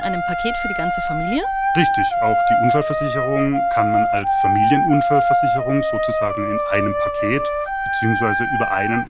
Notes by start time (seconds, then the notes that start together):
0.00 F5
1.40 G5
2.10 F5
2.78 D#5
3.51 F5
4.21 G5
4.89 F5
5.58 D#5
6.28 D5
7.65 G5